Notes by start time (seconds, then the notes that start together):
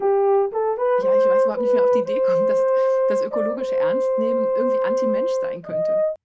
0.00 G4
0.52 A4
0.77 B4
1.01 C5
1.54 B4
2.05 C5
3.31 D5
3.58 C5
5.63 D#5